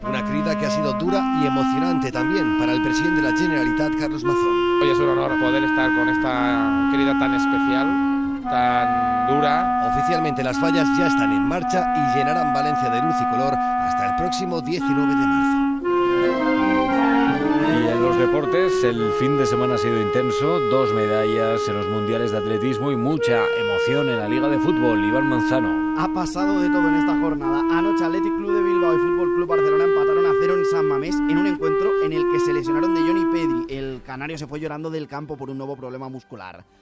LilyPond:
\new Staff \with { instrumentName = "clarinet" } { \time 4/4 \tempo 4 = 57 gis4 c'4 dis'2 | f'4 dis'4 cis'2 | b2 cis'4 b4~ | b2 cis'4 f'8 dis'8 |
cis'8 dis'8 f'8 fis'8 gis'2~ | gis'2 ais'4 dis'4~ | dis'4 d'4 e'4 f'4 | g'4. d'8 g'8 f'8 e'4 | }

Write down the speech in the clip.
Una crida que ha sido dura y emocionante también para el presidente de la Generalitat, Carlos Mazón. Hoy es un honor poder estar con esta crida tan especial tan dura. Oficialmente las fallas ya están en marcha y llenarán Valencia de luz y color hasta el próximo 19 de marzo. Y en los deportes, el fin de semana ha sido intenso, dos medallas en los mundiales de atletismo y mucha emoción en la Liga de Fútbol. Iván Manzano. Ha pasado de todo en esta jornada. Anoche Athletic Club de Bilbao y Fútbol Club Barcelona empataron a cero en San Mamés en un encuentro en el que se lesionaron de Johnny Pedri. El canario se fue llorando del campo por un nuevo problema muscular.